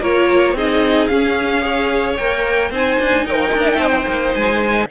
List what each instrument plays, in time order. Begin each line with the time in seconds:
0.00 cello A#3, viola F4, violin A#4 C#5
0.53 cello C4, viola D#4, violin G#4 D#5
1.07 cello C#4, viola C#4, violin F5
1.61 viola G#4, violin C#5
2.17 cello A#3, viola A#4, violin G5
2.70 cello C4, viola D#4, violin C5 G#5
2.99 cello D4
3.24 cello D#4, violin A#4 G5
3.53 cello D4
3.78 cello C4, violin C5
4.07 cello A#3
4.34 cello G#3, violin G#5